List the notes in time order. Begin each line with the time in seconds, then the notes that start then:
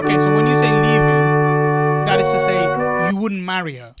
0.00 D3 F#4 A4 D5
2.07 A#3 C#5 F#5
2.75 B3 B4 D5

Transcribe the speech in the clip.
Okay, so when you say leaving, that is to say you wouldn't marry her.